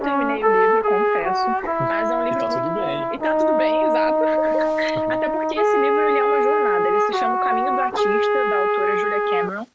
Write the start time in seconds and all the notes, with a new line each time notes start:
0.00 C#4
0.42 A4
0.83 G#4
1.24 F#4
1.65 E4
3.19 D#4
5.56 G#4
7.12 F#4
7.96 G#4